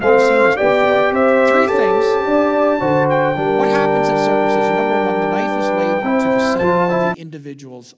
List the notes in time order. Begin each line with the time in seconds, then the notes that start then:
0.00 A3 C4 C5 F5
0.56 B3 G4 D5 G5
1.11 C4 C5 E5
1.67 C#4 A4 A5
2.24 D4 D5
2.80 D3 F#4 C5
3.09 G5
3.35 G3 D4 A#4
5.48 B4
6.03 C4 E4 C5
6.58 F3 F4 A5
6.89 E4